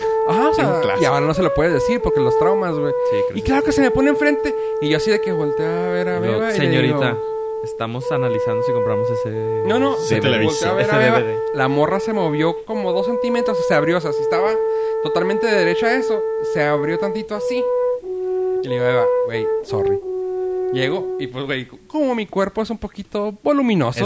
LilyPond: \new Staff \with { instrumentName = "horn" } { \time 4/4 \tempo 4 = 90 a'4 b'4 cis''8 b'8 a'4 | b'4 a'2.~ | a'1 | b'2 a'2~ |
a'2. b'4~ | b'4 a'2.~ | a'2 b'4 fis'4 | b'4 a'8 g'8 fis'2 | }